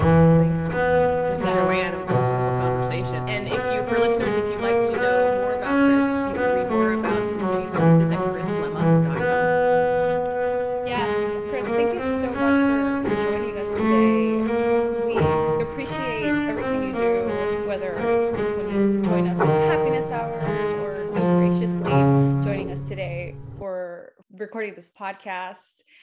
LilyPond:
\new Staff \with { instrumentName = "double bass" } { \time 4/4 \tempo 4 = 85 e4 b4 fis4 b,4~ | b,4 b8 ais8 gis8 ais8 b4 | cis'4 b8 a8 gis8 fis8 e8 fis8 | gis8 e8 b2~ b8 gis8~ |
gis8 ais8 c'8 cis'4 gis4 a8~ | a8 ais4 dis4 dis'8 d'8 c'8 | ais8 gis4 ais8 gis8 g8 f8 dis8~ | dis4 gis4 f4 cis4 | }